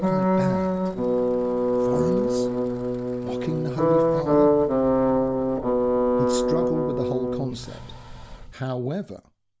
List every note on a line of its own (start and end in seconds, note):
0.00 0.94 F#3
0.94 3.75 B2
3.75 4.22 E3
4.24 4.67 D3
4.67 5.60 C3
5.61 7.48 B2